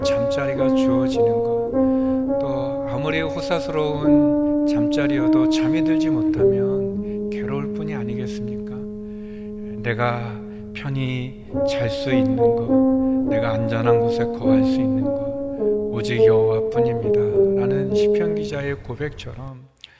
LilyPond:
\new Staff \with { instrumentName = "tuba" } { \time 4/4 \tempo 4 = 104 cis'4 c'4 ais4 c'4 | cis'2. d'4~ | d'4 dis'2 g4 | gis1~ |
gis1 | cis'4 c'8 ais8 c'4 cis'4 | ais4 c'4 cis'4 gis4 | a4 ais8 gis8 g4 gis4 | }